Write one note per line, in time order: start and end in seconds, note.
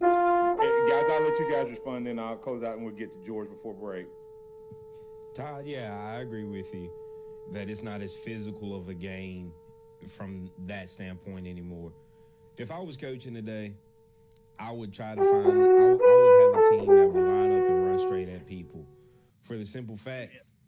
0.01 0.58 F4
0.58 1.71 A#4
1.71 15.14 A4
15.16 15.44 G4
15.44 15.99 F#4
15.99 16.54 B4
16.54 16.83 A4
16.86 17.13 G4
17.13 18.28 F#4